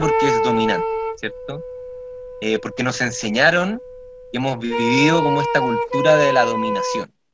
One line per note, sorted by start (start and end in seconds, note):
0.00 1.16 A4
1.16 4.68 B4
4.68 5.86 A#4
5.90 7.04 B4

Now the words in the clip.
porque es dominante, ¿cierto? Eh, porque nos enseñaron hemos vivido como esta cultura de la dominación.